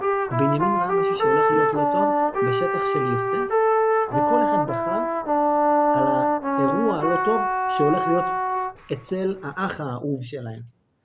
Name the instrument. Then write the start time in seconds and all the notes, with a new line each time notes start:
trombone
0.00 G4
0.30 E4
0.59 F4
0.88 G4
1.19 A4
1.74 D4
2.34 G4
3.49 A4
4.11 D4
4.67 E4
5.25 D4
6.41 C#4
7.00 F#4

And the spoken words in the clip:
בנימין ראה משהו שהולך להיות לא טוב בשטח של יוסף, וכל אחד בכה על האירוע הלא טוב שהולך להיות אצל האח האהוב שלהם.